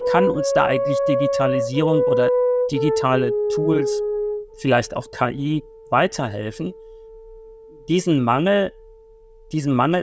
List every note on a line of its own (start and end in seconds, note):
0.00 0.34 B4
0.34 1.72 C#5
1.73 2.72 B4
2.72 3.07 A4
3.09 4.47 G#4
4.47 9.98 A4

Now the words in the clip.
kann uns da eigentlich Digitalisierung oder digitale Tools, vielleicht auch KI, weiterhelfen, diesen Mangel, diesem Mangel